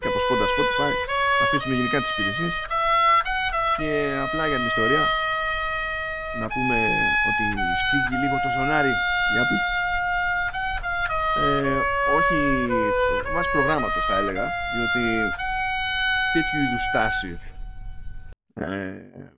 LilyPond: \new Staff \with { instrumentName = "oboe" } { \time 4/4 \tempo 4 = 111 b'2 cis''4 dis''4~ | dis''4 e''4 fis''8 e''8 dis''4~ | dis''1 | gis''2 fis''4 f''4~ |
f''2.~ f''8 fis''8 | f''8 dis''4 cis''2 b'8~ | b'8 cis''4 dis''4 f''4.~ | f''8 fis''2.~ fis''8 | }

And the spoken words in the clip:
και από σπόντα Spotify. Να αφήσουμε γενικά τις υπηρεσίες και απλά για την ιστορία να πούμε ότι σφίγγει λίγο το ζωνάρι η Apple ε, όχι βάσει προγράμματος θα έλεγα διότι τέτοιου είδους στάση ε,